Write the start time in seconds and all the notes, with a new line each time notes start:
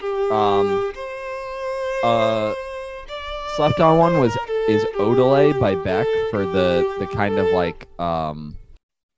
0.00 G4
0.94 C5
3.08 D5
4.01 C5
4.24 A#4
4.47 A4
4.93 G4
5.87 A4
6.35 G4
7.26 A4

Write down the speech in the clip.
Um uh slept on one was is Odelay by Beck for the the kind of like um